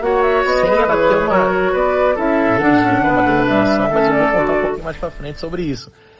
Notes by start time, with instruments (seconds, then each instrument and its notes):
0.00 bassoon A#3, clarinet F#4, oboe C#5, flute F#5
0.22 flute E5
0.44 bassoon B3, flute D#5
0.66 clarinet G#4, oboe B4
0.75 clarinet A4
0.86 bassoon E3, clarinet G#4, flute C#5
1.29 bassoon F#3, clarinet F#4, oboe A#4
1.72 bassoon B3, oboe B4, flute D5
2.15 bassoon C#4, clarinet E4, oboe A4, flute E5
2.58 clarinet D4, bassoon D4, flute F#5
2.82 bassoon C#4
3.03 bassoon B3, oboe B4
3.24 bassoon A3
3.47 bassoon G3, flute E5
3.90 bassoon A3, clarinet C#4, oboe A4
4.10 flute D5
4.34 bassoon D3, clarinet F#4